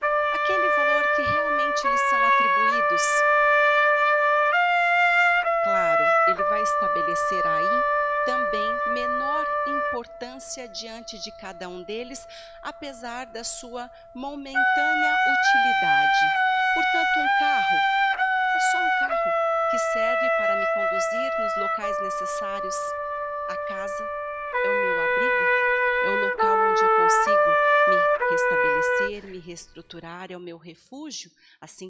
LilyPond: \new Staff \with { instrumentName = "trumpet" } { \time 4/4 \tempo 4 = 66 d''2 cis''4 d''4~ | d''4 f''4 e''4 d''4~ | d''2. e''4~ | e''1 |
fis''4 g''4 fis''4 g''4 | fis''4 e''2. | d''2. b'4~ | b'4 a'4 d''4 b'4 | }